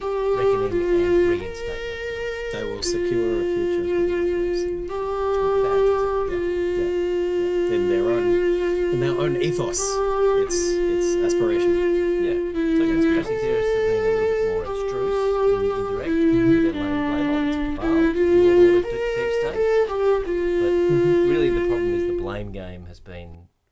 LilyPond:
\new Staff \with { instrumentName = "viola" } { \time 4/4 \tempo 4 = 86 g'4 f'4 ais'2 | f'2. g'4~ | g'4 f'2.~ | f'2 g'4 f'4~ |
f'2 e'4 a'4~ | a'4 g'2 e'4 | d'4. e'8 f'4 ais'4 | a'8 g'8 f'2. | }